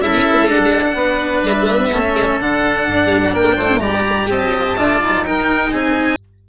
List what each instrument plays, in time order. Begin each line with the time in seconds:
0.00 bassoon C#4, cello E4, oboe A4, violin E5
0.47 cello D4, bassoon D4, violin F#5
0.94 bassoon B3, oboe B4
1.43 bassoon G3, violin E5
1.91 bassoon A3, cello C#4, oboe A4
2.38 bassoon D3, cello D4, violin F#5
2.87 bassoon D4
3.33 bassoon A#3, oboe A#4, violin G5
3.55 bassoon A3, oboe C5
3.79 bassoon G3, cello G4, oboe D5, violin A#5
4.29 bassoon C4, oboe D#5, violin A5
4.77 bassoon D4, cello F4, oboe D5
5.01 bassoon D#4
5.24 cello D#4, oboe A#4, violin G5
5.70 bassoon C4, oboe G#4, violin G#5